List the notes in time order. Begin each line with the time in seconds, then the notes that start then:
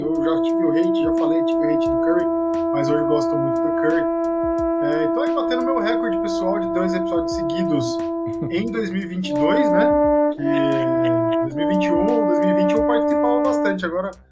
0.00 E4
9.23 D4
10.36 E4
11.49 D4